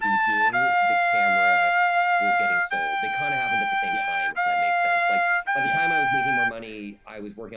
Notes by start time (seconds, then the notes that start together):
0.00 A5
0.52 F5
2.70 G5
4.35 F5
5.46 G5